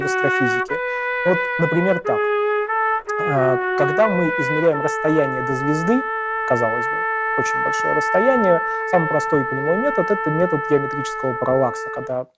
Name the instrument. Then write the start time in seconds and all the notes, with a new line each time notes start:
trumpet
0.00 F#4
0.69 B4
2.04 G#4
2.67 A4
3.07 G#4
3.36 F#4
4.02 B4
4.72 A4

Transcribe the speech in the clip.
в астрофизике. Вот, например, так. А, когда мы измеряем расстояние до звезды, казалось бы, очень большое расстояние. Самый простой и прямой метод– это метод геометрического параллакса, когда